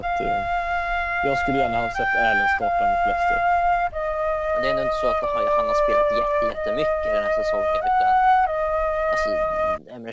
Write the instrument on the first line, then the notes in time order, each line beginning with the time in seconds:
flute
0.02 F5
1.94 G5
2.59 F5
3.92 D#5
5.21 D5
6.53 D#5
7.81 F#5
8.46 D#5